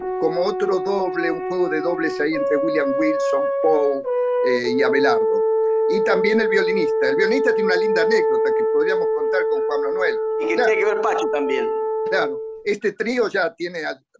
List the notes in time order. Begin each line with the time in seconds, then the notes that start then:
0.00 F#4
2.31 C#5
4.04 B4
4.63 A4